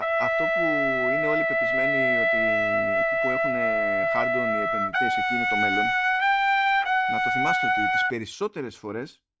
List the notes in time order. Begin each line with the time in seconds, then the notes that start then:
0.00 E5
4.93 F#5
6.20 G5
6.85 F#5